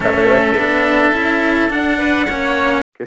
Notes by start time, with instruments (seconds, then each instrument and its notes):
0.00 cello A3 C#4, oboe A4, trumpet E5
0.54 cello B3 D4
1.12 cello C#4 E4
1.69 cello D4, trumpet F#5
1.98 oboe B4
2.27 cello A#3 C#4, oboe C#5